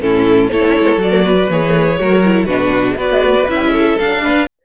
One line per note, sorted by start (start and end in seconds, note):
0.00 0.50 A2
0.00 0.51 C#4
0.00 0.50 E4
0.00 0.50 A4
0.50 0.77 A3
0.50 0.99 E4
0.50 1.24 A4
0.50 1.01 C#5
0.80 0.97 G#3
0.97 1.47 F#3
0.97 1.49 F#4
0.97 1.50 D5
1.24 1.98 B4
1.49 1.98 E3
1.49 1.98 G#4
1.49 2.45 C#5
1.98 2.46 F#3
1.98 2.23 F#4
1.98 2.45 A#4
2.24 2.48 E4
2.45 2.96 B2
2.45 2.97 D4
2.45 2.95 F#4
2.45 2.94 B4
2.96 3.46 B3
2.96 3.47 F#4
2.96 3.71 B4
2.96 3.49 D5
3.48 3.97 C#4
3.48 3.98 E4
3.48 3.98 E5
3.72 4.21 A4
3.98 4.47 D4
3.98 4.47 F5
4.23 4.47 B4